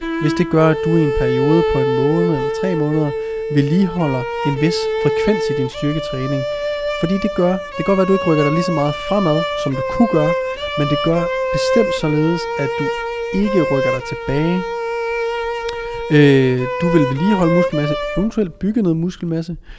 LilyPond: \new Staff \with { instrumentName = "violin" } { \time 4/4 \tempo 4 = 105 e'4 a'2.~ | a'2. ais'4 | a'2 d''2~ | d''4. cis''2 d''8~ |
d''4 c''4. d''4 c''8~ | c''4 ais'2~ ais'8 c''8~ | c''8 ais'2.~ ais'8~ | ais'4 b'4 ais'8 c''8 d''4 | }